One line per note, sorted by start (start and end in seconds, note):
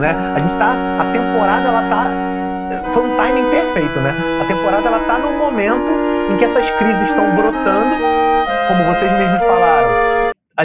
0.00 2.84 F#3
0.00 2.80 C#4
0.00 2.82 A#4
0.00 3.74 F#5
2.80 3.78 B3
2.80 3.74 D#4
2.80 5.63 B4
3.74 4.72 E3
3.74 5.64 E4
3.74 6.56 G#5
4.72 5.63 D#4
5.63 6.57 D4
5.63 6.55 F4
5.63 7.51 A#4
6.55 8.43 D#4
6.55 7.05 D#4
6.55 7.50 G5
7.07 7.52 D4
7.51 7.97 C4
7.51 9.39 D#5
7.51 7.98 G#5
7.97 8.44 A#3
7.97 8.45 G5
8.45 9.38 G#3
8.45 9.40 C5
8.45 10.32 F5
9.38 10.32 A#3
9.38 9.85 A#4
9.38 10.32 D5
9.85 10.32 G#4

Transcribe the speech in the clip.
né? A gente está. A temporada, ela tá. Foi um timing perfeito, né? A temporada ela tá num momento em que essas crises estão brotando, como vocês mesmos falaram a